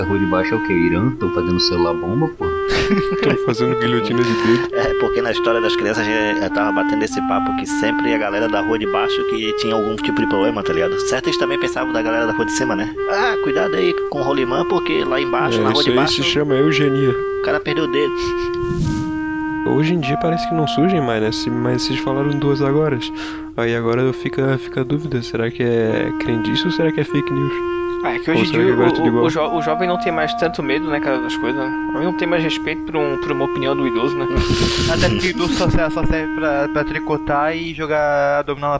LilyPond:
\new Staff \with { instrumentName = "clarinet" } { \time 4/4 \tempo 4 = 51 dis'4 f'4 g'4 a'8 f'8 | g'8 f'8 dis'8 d'8 c'8 d'8 dis'8 g'8 | gis'8 d'8 g'8 f'8 dis'4 g'4 | f'2 g'4 f'4 |
dis'4 ais4 dis'2 | f'2 dis'4 f'4 | dis'4 ais4 dis'2 | f'2 dis'2 | }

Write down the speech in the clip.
A rua de baixo é o que? O Irã? Estão fazendo celular bomba, porra? Tô fazendo guilhotina de dedo. É, porque na história das crianças a gente eu tava batendo esse papo que sempre a galera da rua de baixo que tinha algum tipo de problema, tá ligado? Certo, eles também pensavam da galera da rua de cima, né? Ah, cuidado aí com o rolimã, porque lá embaixo, É, na rua isso de aí baixo, se chama eugenia. o cara perdeu o dedo. Hoje em dia parece que não surgem mais, né? Se- Mas vocês falaram duas agora. Aí agora fica, fica a dúvida, será que é crendice ou será que é fake news? Ah, é que hoje em dia que é o, o, o jo- o jovem não tem mais tanto medo, né, cara, das coisas. né? Ele não tem mais respeito por, um, por uma opinião do idoso, né? até porque o idoso só, serve- só serve pra, pra tricotar e jogar abdominal na